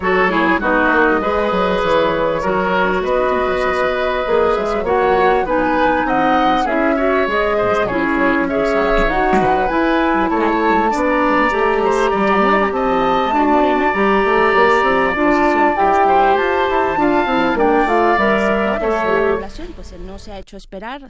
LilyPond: <<
  \new Staff \with { instrumentName = "flute" } { \time 4/4 \tempo 4 = 99 cis''4 dis''2 cis''4~ | cis''4 dis''2~ dis''8 e''8 | fis''4 gis''4 fis''4 e''4 | dis''4 cis''4 e''4 fis''4 |
gis''4 a''4~ a''16 ais''4.~ ais''16~ | ais''4 a''2 ais''4~ | ais''4 a''4 g''4 a''4~ | a''4 g''8 f''8 e''2 | }
  \new Staff \with { instrumentName = "oboe" } { \time 4/4 a'8 gis'8 fis'4 b'2 | ais'4 b'2. | cis''4 b'4 dis''4 gis'8 cis''8~ | cis''8 c''8 gis'4 cis''4. b'8~ |
b'4 cis''4 d''4. c''8 | d''4 dis''4 d''2~ | d''2~ d''8 c''4. | f''4 d''2 cis''4 | }
  \new Staff \with { instrumentName = "clarinet" } { \time 4/4 fis'8 e'8 dis'4 gis'2 | fis'2. gis'4 | fis'4 dis'2 e'8 fis'8 | gis'4 e'4 gis'4 fis'4 |
e'2 d'4 g'4~ | g'2 fis'4 g'4~ | g'4 f'4 g'2 | f'8 e'8 d'8 f'8 ais'4 a'8 g'8 | }
  \new Staff \with { instrumentName = "bassoon" } { \time 4/4 fis4 b8 ais8 gis8 fis8 e4 | fis4 b2 ais8 gis8 | ais4 b4 c'4 cis'4 | gis4 cis'2 dis'4 |
e'4 a4 b4 a4 | g4 c'4 d'4 g8 a8 | ais8 c'8 d'4 e'4 f'8 e'8 | d'8 c'8 ais8 a8 g4 a4 | }
>>